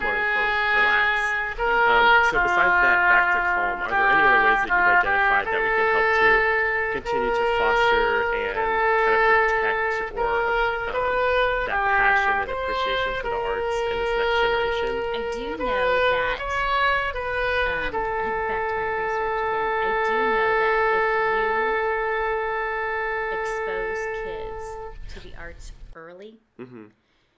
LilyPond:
\new Staff \with { instrumentName = "oboe" } { \time 4/4 \tempo 4 = 77 gis'2 ais'4 f'4~ | f'4 g'4 f'8 g'8 a'4~ | a'4 ais'2 a'4~ | a'4 ais'4 b'4 g'4 |
c''4 ais'2. | b'4 cis''4 b'4 a'4~ | a'1~ | a'1 | }